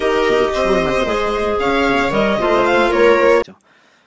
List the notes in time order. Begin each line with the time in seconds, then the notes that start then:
0.00 D#4 G4 A#4 D#5
0.53 C4 C5
1.05 G#3 G#4
1.58 C#4 C#5 F5
2.10 G3 A#4 D#5
2.38 A3 F4 C5
2.65 F5
2.88 A#3 A#4 C#5